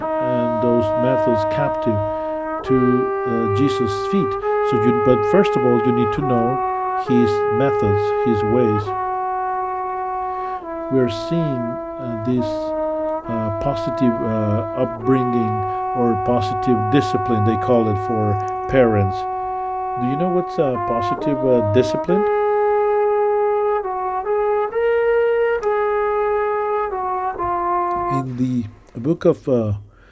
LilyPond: \new Staff \with { instrumentName = "trombone" } { \time 4/4 \tempo 4 = 68 dis'2. g'4~ | g'4 gis'2 fis'4 | gis'2 fis'2 | e'2 dis'4 e'4~ |
e'4 fis'2.~ | fis'2.~ fis'8 f'8 | dis'4 gis'2 fis'8 gis'8 | ais'4 gis'4. fis'8 f'4 | }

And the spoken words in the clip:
and those methods captive to uh, Jesus' feet. So you, but first of all, you need to know His methods, His ways. We're seeing uh, this uh, positive uh, upbringing or positive discipline, they call it for parents. Do you know what's a positive uh, discipline? In the book of uh,